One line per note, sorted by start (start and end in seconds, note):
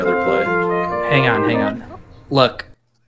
0.00 0.21 A3
0.00 0.45 C4
0.00 0.23 C5
0.00 0.67 F5
0.24 0.45 G3
0.24 0.45 A#4
0.45 0.88 F3
0.45 1.30 F4
0.45 0.88 A4
0.68 0.89 D#5
0.88 1.11 A#3
0.88 1.73 A#4
0.88 1.28 D5
1.12 1.32 C4
1.28 1.50 D#4
1.28 1.52 G4
1.28 1.50 C5
1.50 1.71 C4
1.50 1.73 D#4
1.50 1.63 D5
1.63 1.74 D#5